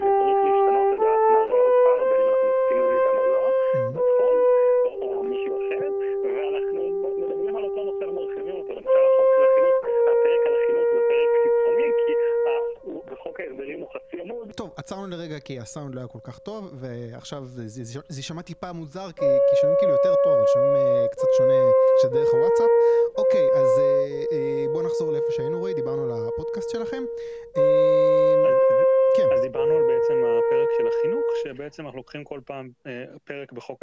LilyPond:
\new Staff \with { instrumentName = "horn" } { \time 4/4 \tempo 4 = 61 g'4 a'8 b'8 c''2 | b'4 g'2.~ | g'4 c''4 ais'2~ | ais'4 c''2.~ |
c''2.~ c''8 cis''8~ | cis''4. c''4 ais'4 c''8~ | c''8 ais'2.~ ais'8 | c''2 ais'2 | }